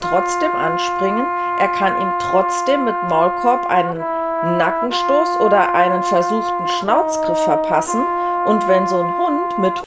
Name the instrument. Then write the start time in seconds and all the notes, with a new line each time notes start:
trombone
0.01 F4
3.95 E4
4.90 F4
6.88 D#4
7.86 F4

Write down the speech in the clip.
trotzdem anspringen, er kann ihm trotzdem mit Maulkorb einen Nackenstoß oder einen versuchten Schnauzgriff verpassen. Und wenn so ein Hund mit